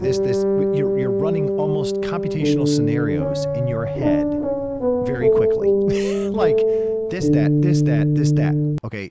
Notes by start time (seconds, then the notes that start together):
0.00 G3
2.39 D3
3.18 C#4
4.01 D4
4.42 C#4
4.80 B3
5.20 A3
5.60 G3
6.37 A3
7.20 D3